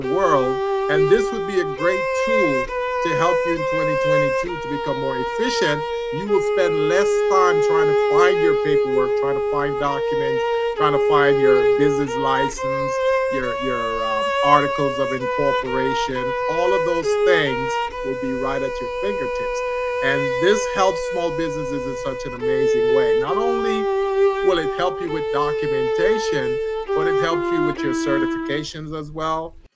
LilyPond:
\new Staff \with { instrumentName = "violin" } { \time 4/4 \tempo 4 = 67 g'2 c''4 b'4 | c''4 ais'2 gis'4~ | gis'2. ais'4 | gis'4. ais'8 c''4 cis''4~ |
cis''4 b'8 ais'8 b'4 gis'8 ais'8 | b'1~ | b'4 a'4 g'2 | a'2 g'8 f'8 e'4 | }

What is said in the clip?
world. And this would be a great tool to help you in 2022 to become more efficient. You will spend less time trying to find your paperwork, trying to find documents, trying to find your business license, your your um, articles of incorporation. All of those things will be right at your fingertips. And this helps small businesses in such an amazing way. Not only will it help you with documentation, but it helps you with your certifications as well.